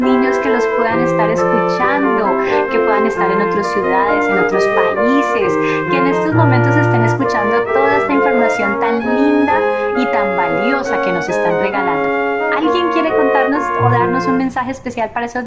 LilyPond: <<
  \new Staff \with { instrumentName = "trumpet" } { \time 4/4 \tempo 4 = 133 c''2. d''4~ | d''4 c''2. | d''8 dis''8 f''4 dis''4 d''4 | c''2 ais'2 |
d''4 e''4 f''4. fis''8 | gis''2 f''2 | fis''4 gis''8 fis''8 f''2 | cis''4 dis''4 cis''4 c''4 | }
  \new Staff \with { instrumentName = "horn" } { \time 4/4 g'4 a'8 b'8 c''2 | b'8 a'8 g'4 f'8 g'8 a'4 | ais'2~ ais'8 c''8 d''8 ais'8~ | ais'4 a'4 f'2 |
ais'2 c''4 ais'4 | gis'4 c''4 cis''2~ | cis''4 c''4 gis'2 | ais'4 c''4 ais'4. a'8 | }
  \new Staff \with { instrumentName = "trombone" } { \time 4/4 e'2 g'4 a'4 | g'8 f'8 e'8 d'8 c'4 f'4~ | f'4. g'16 gis'16 g'4 f'4 | g'4 f'8 dis'8 d'2 |
f'4 g'4 f'8 dis'8 cis'4 | dis'4 gis'2. | cis'4 dis'4 cis'4. dis'8 | f'4 fis'4 f'2 | }
  \new Staff \with { instrumentName = "tuba" } { \time 4/4 c'8 b8 a4 e4 f4 | g4 c'8 ais8 a4 f4 | ais8 c'8 d'4 g8 a8 ais4 | dis4 f4 ais,2 |
ais4 a8 g8 a4 ais4 | c'4 gis4 cis'4~ cis'16 b8. | ais4 gis4 cis'2 | ais4 a4 ais8 ais,8 f4 | }
>>